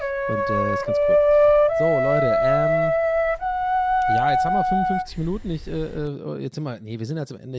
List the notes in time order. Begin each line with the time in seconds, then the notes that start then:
0.00 C#5
0.85 D5
1.68 E5
3.38 F#5